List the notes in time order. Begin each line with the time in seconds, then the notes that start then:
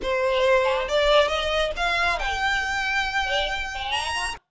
0.02 C5
0.88 D5
1.28 D#5
1.76 F5
2.19 G5
3.91 A#5